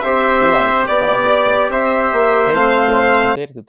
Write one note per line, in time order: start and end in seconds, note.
0.00 0.87 C4
0.00 2.54 G4
0.00 0.87 C5
0.00 0.83 E5
0.86 1.69 B3
0.86 1.70 D5
1.69 2.11 C4
1.69 3.36 C5
1.69 2.54 E5
2.12 2.53 A#3
2.53 3.36 A3
2.53 3.36 C4
2.53 3.36 F5